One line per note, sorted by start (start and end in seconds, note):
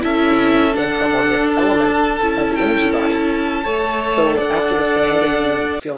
0.00 0.76 C#4
0.00 0.72 E4
0.00 3.63 A4
0.00 0.75 E5
0.72 2.17 D4
0.72 2.20 D4
0.72 1.48 F#5
1.49 2.55 A5
2.21 3.65 C#4
2.21 3.64 E4
2.55 2.91 G5
2.91 4.36 A5
3.63 4.37 A3
3.63 5.80 A4
3.63 4.36 C#5
4.36 5.80 D4
4.36 5.80 D5
4.36 5.80 F#5